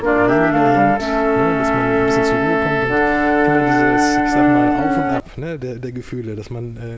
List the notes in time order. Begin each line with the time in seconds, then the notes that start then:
0.00 A#3 D4 F4 D5
0.27 G4 E5
0.50 A3 A4 F5
0.74 G3
0.99 A3 C#4 E5
2.87 D3 D4 F#5
4.29 D4
4.75 C#4
4.99 C#4